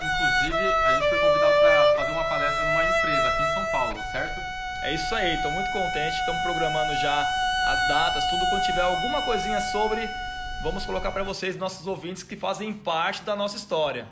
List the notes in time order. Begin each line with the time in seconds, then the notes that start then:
0.00 F#5
0.51 E5
1.00 D5
1.98 E5
3.94 F#5